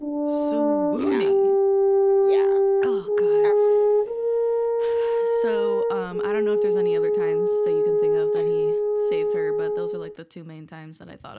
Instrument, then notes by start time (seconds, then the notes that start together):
horn
0.00 D4
1.03 G4
3.04 G#4
4.06 A#4
6.11 G#4